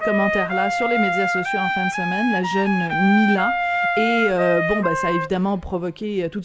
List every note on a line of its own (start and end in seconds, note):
0.00 0.48 D#5
0.49 1.45 F5
1.45 1.92 G5
1.92 2.41 G#5
2.43 2.65 A#5
2.65 2.89 G#5
2.89 3.37 G5
3.37 4.34 F5
4.37 4.82 D#5
4.82 5.31 C5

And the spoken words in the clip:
commentaires-là sur les médias sociaux en fin de semaine, la jeune Mila, et bon, ben ça a évidemment provoqué toutes